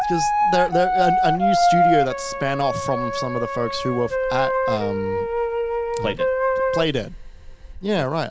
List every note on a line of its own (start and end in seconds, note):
0.00 0.68 G#5
0.69 1.37 F#5
1.38 2.06 F5
2.08 4.10 C#5
4.10 4.78 C5
4.79 6.15 A#4
6.18 6.86 C5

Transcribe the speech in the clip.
Because they're they're a, a new studio that span off from some of the folks who were at um played it. Playdead. Yeah, right.